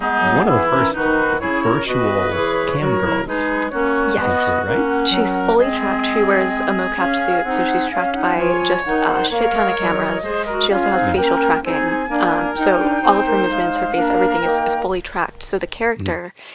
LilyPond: <<
  \new Staff \with { instrumentName = "flute" } { \time 4/4 \tempo 4 = 129 gis'4. ais'8 b'4 cis''4 | dis''4 cis''2 b'4 | cis''4 dis''4 fis''2 | dis''2. f''4 |
fis''4 f''8 fis''8 gis''4 fis''4 | f''4 dis''2 f''4 | g''4 gis''2 g''4~ | g''4 f''2 g''4 | }
  \new Staff \with { instrumentName = "oboe" } { \time 4/4 dis'4 e'4 fis'4 gis'8 ais'8 | b'2 ais'4 gis'4 | fis'2. ais'4 | gis'1~ |
gis'2 cis''4. c''8 | cis''2 c''8 ais'8 gis'4 | ais'4 gis'4 ais'2 | c''2 ais'2 | }
  \new Staff \with { instrumentName = "clarinet" } { \time 4/4 b4. cis'8 dis'4 e'4 | fis'4 gis'4 fis'8 e'8 dis'4 | cis'4 b4 cis'2 | c'2. cis'4 |
dis'4 cis'8 dis'8 f'4 dis'4 | ais'2 gis'8 fis'8 f'8 dis'8 | cis'4 dis'4 ais4 dis'4~ | dis'2 d'4 ais4 | }
  \new Staff \with { instrumentName = "bassoon" } { \time 4/4 gis8 fis8 e4 dis4 cis4 | b,4 e4 fis4 gis4 | ais4 b4 ais4 fis4 | gis2. cis'4 |
c'4 cis'4 f4 dis4 | ais8 gis8 fis4 gis4 cis'8 c'8 | ais4 c'4 d'4 dis'8 d'8 | c'8 ais8 gis4 ais4 dis4 | }
>>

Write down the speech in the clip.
is one of the first like virtual cam girls, Yes. essentially, right? She's fully tracked. She wears a mocap suit, so she's tracked by just a shit ton of cameras. She also has Yeah. facial tracking. Um, so all of her movements, her face, everything is, is fully tracked. So the character